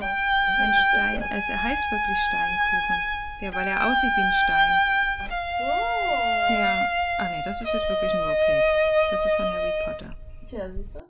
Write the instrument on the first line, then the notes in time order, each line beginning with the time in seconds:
violin
0.00 G5
1.20 G#5
3.51 G5
5.29 F5
7.64 D#5